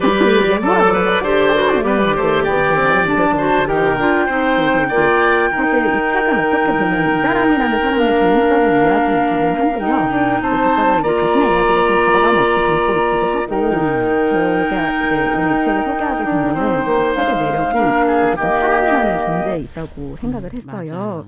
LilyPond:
<<
  \new Staff \with { instrumentName = "flute" } { \time 4/4 \tempo 4 = 98 d''1 | g''4 a''4 g''2~ | g''1~ | g''4 f''2. |
g''4 a''4 ais''2~ | ais''2 g''2~ | g''1 | f''2 dis''2 | }
  \new Staff \with { instrumentName = "oboe" } { \time 4/4 b'4 a'8 b'8 c''4 b'8 c''8 | d''4. c''8 ais'4 c''4 | d''4 ais'2.~ | ais'1~ |
ais'4 c''4 d''2~ | d''2 ais'2~ | ais'2. c''4~ | c''4 ais'8 gis'8 g'2 | }
  \new Staff \with { instrumentName = "clarinet" } { \time 4/4 g'4 a'4 g'8 fis'8 g'4~ | g'4. fis'8 g'8 f'8 dis'4 | f'4 dis'2.~ | dis'4 d'2. |
dis'2 f'2~ | f'2 dis'2~ | dis'1~ | dis'4 d'4 ais2 | }
  \new Staff \with { instrumentName = "bassoon" } { \time 4/4 g4 fis4 d4 g8 a8 | b8 c'8 d'4 dis'8 d'8 c'4 | ais4 dis2.~ | dis4 ais2. |
dis'8 d'8 c'4 ais2~ | ais2 dis2~ | dis4 dis'4. d'8 c'8 ais8 | gis4 ais4 dis2 | }
>>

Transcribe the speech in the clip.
그 예소라 노래가 84년에 네, 이렇게 아. 나온 노래더라고요. 그래서 이제 사실 이 책은 어떻게 보면 음. 이자람이라는 사람의 개인적인 이야기이기는 한데요. 네. 작가가 이제 자신의 이야기를 좀 가감 없이 담고 있기도 하고 음. 저희가 이제 오늘 이 책을 소개하게 된 거는 이 책의 매력이 어쨌든 사람이라는 존재에 있다고 생각을 음, 했어요.